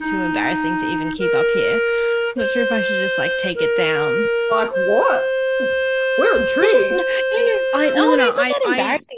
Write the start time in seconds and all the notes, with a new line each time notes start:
0.00 D#4
1.18 A#4
2.35 C5
3.55 A#4
4.71 C5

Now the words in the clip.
too embarrassing to even keep up here. I'm not sure if I should just like take it down. Like what? We're intrigued. just no, no, no. I No, no, no, no, it's not I, that I embarrassing.